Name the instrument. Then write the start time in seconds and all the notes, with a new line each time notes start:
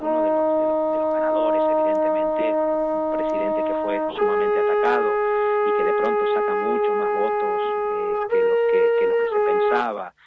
trombone
0.00 D#4
4.17 G#4
8.29 A#4
9.31 G#4